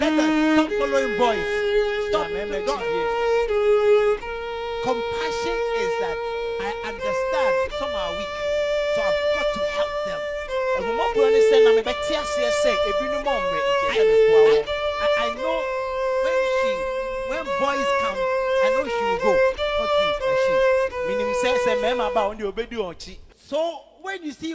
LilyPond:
\new Staff \with { instrumentName = "violin" } { \time 4/4 \tempo 4 = 86 dis'4 gis'2. | ais'4 gis'4 ais'2~ | ais'2 c''4 d''4~ | d''2. c''8 ais'8 |
a'4 d''2 cis''4 | a'4 d''4 c''2~ | c''4 cis''4 c''4 ais'8 c''8 | d''4 c''4 b'2 | }